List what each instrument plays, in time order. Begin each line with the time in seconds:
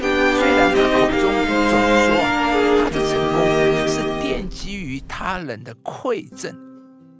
0.00 cello B3, viola D4, violin G4 G5
0.39 violin F5
0.72 cello C4, viola D#4, violin D#5
1.11 cello A#3, violin F5
1.47 cello G#3, violin C5
2.18 cello A#3, viola D4, violin A#4
2.53 violin G#4
2.90 cello D#3, viola A#3, violin G4 D#5